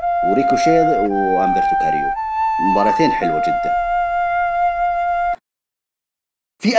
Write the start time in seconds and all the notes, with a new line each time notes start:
0.00 F5
1.09 G5
2.14 A5
3.20 F5